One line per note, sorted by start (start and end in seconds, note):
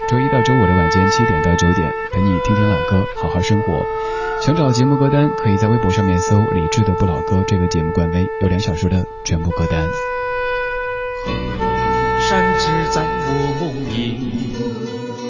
0.00 2.11 A4
2.11 3.15 B4
3.15 9.46 A4
9.48 11.58 B4
11.58 13.69 A4